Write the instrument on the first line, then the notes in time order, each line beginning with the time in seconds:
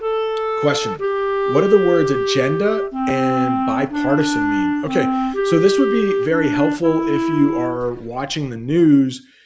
clarinet
0.00 A4
0.99 G4
2.91 C4
3.90 D4
4.85 C4
5.33 G4
6.29 D4
6.80 E4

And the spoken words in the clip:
Question What do the words agenda and bipartisan mean? Okay. So this would be very helpful if you are watching the news